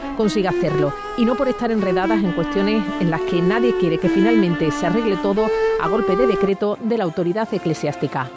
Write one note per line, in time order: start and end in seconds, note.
0.00 0.19 C#4
0.23 0.45 D#4
0.47 0.67 F4
0.67 0.86 F#4
0.86 1.76 G#4
1.78 2.00 F#4
2.03 2.23 E4
2.23 3.13 D4
3.13 4.02 F#4
4.03 4.46 E4
4.46 5.35 D4
5.36 5.81 A4
5.83 6.49 G4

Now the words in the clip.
consiga hacerlo, y no por estar enredadas en cuestiones en las que nadie quiere que finalmente se arregle todo a golpe de decreto de la autoridad eclesiástica.